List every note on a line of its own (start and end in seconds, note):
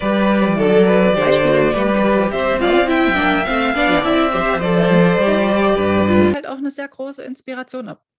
0.00 0.58 G3
0.00 0.59 G4
0.00 0.56 B4
0.00 2.30 D5
0.57 1.16 F#3
0.57 0.86 A4
0.57 1.13 A4
0.86 1.15 B4
1.13 1.73 D3
1.13 1.42 G4
1.13 1.73 C5
1.45 1.73 F#4
1.73 2.31 G3
1.73 2.59 G4
1.73 2.31 B4
2.31 3.17 C4
2.31 2.60 C5
2.31 2.59 E5
2.59 2.85 F4
2.59 2.88 D5
2.59 2.89 F5
2.85 3.14 E4
2.85 3.75 E5
2.85 3.45 G5
3.14 3.45 A#3
3.14 3.43 D4
3.45 3.75 A3
3.45 3.74 C4
3.45 4.03 F5
3.74 4.03 B3
3.74 4.02 D4
3.74 4.32 D5
4.02 4.61 C4
4.02 4.31 E4
4.02 4.60 E5
4.31 4.60 G4
4.31 5.75 C5
4.60 5.17 F3
4.60 5.21 A4
4.60 6.33 D5
5.17 5.75 G3
5.17 6.07 G4
5.75 6.34 G2
5.75 6.32 B4
6.07 6.34 F4